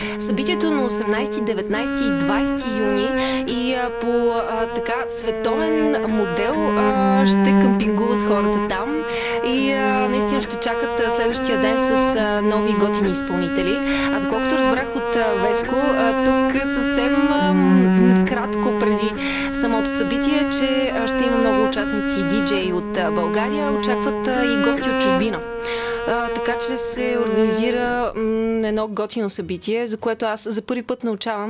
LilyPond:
\new Staff \with { instrumentName = "cello" } { \time 4/4 \tempo 4 = 69 gis2 cis'4 c'4 | ais2 a4 ais8 gis8 | g4 gis4 ais4 gis4 | ais4 c'4 gis4 cis'4~ |
cis'8 c'8 ais4 c'4 cis'4 | fis4 gis4 cis'2 | c'4 cis'4 gis2 | cis'8 c'8 ais2 a4 | }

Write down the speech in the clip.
Събитието на 18, 19 и 20 юни и по така световен модел ще къмпингуват хората там и наистина ще чакат следващия ден с нови готини изпълнители. А доколкото разбрах от Веско, тук съвсем кратко преди самото събитие, че ще има много участници диджеи от България, очакват и гости от чужбина. Така че се организира едно готино събитие, за което аз за първи път научавам